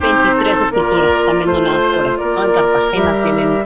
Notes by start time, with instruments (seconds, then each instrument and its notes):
0.00 bassoon C4, clarinet D#4, oboe G4, flute C5
0.37 oboe A4
0.70 bassoon A#3, clarinet F4, oboe A#4, flute D5
1.45 bassoon A3, flute C5, oboe C5
2.16 bassoon A#3, oboe A#4, flute D5
2.92 bassoon G3, clarinet G4, flute E5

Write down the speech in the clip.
23 esculturas también donadas por él. ¿no? En Cartagena tienen